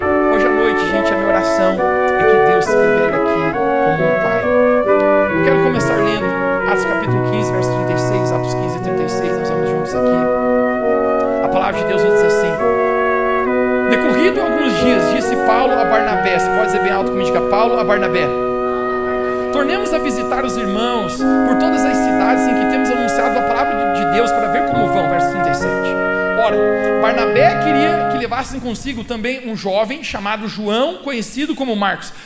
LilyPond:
<<
  \new Staff \with { instrumentName = "flute" } { \time 4/4 \tempo 4 = 68 d''4 e''4 fis''4 e''4 | fis''8 e''8 d''4 cis''4. b'8~ | b'2 cis''4~ cis''16 dis''8.~ | dis''8. e''16 fis''16 e''2 dis''8.~ |
dis''16 e''4 fis''2 dis''8.~ | dis''1 | fis''2 f''2~ | f''4 dis''2 f''4 | }
  \new Staff \with { instrumentName = "trumpet" } { \time 4/4 a'2 d''4 b'8 gis'8 | cis''4. b'4 ais'16 gis'16 ais'4 | fis'1~ | fis'4~ fis'16 b'4 cis''4 b'8.~ |
b'16 gis'4 fis'8 gis'8 ais'4 b'8.~ | b'1 | gis'1 | f'4 ais'4 gis'2 | }
  \new Staff \with { instrumentName = "horn" } { \time 4/4 fis'4 e'4 fis'4 b8 e'8 | cis'8 b16 ais16 b8 d'8 g'8 e'8 cis'8 fis'16 e'16 | dis'2 ais4~ ais16 b8.~ | b16 cis'4 gis'4 fis'4.~ fis'16~ |
fis'16 e'8 dis'8 cis'4 fis'4.~ fis'16~ | fis'1 | dis'2 cis'2~ | cis'2 c'4 gis4 | }
  \new Staff \with { instrumentName = "tuba" } { \time 4/4 d'4 cis'4 b8 a8 gis8 cis'8 | ais8 fis8 b8 g8 e8 cis8 fis4 | b,2 fis4~ fis16 b8.~ | b16 ais4 gis4 ais4 b8.~ |
b16 cis'8 b8 ais4 fis4 b8.~ | b1 | c'2 cis'2 | cis4 fis4 gis4 cis4 | }
>>